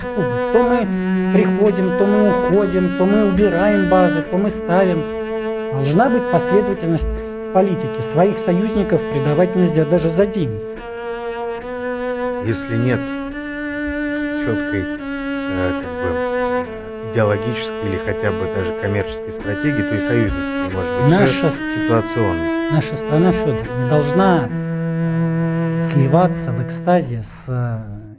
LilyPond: \new Staff \with { instrumentName = "cello" } { \time 4/4 \tempo 4 = 71 b4 fis4 b4 cis'4 | d'4 a2 b4 | a1~ | a8. ais4 b4 cis'4 d'16~ |
d'4.~ d'16 cis'4 b4 a16~ | a2. d'4 | cis'8 b8 cis'8 dis'8 e'4 a4 | b4 e2. | }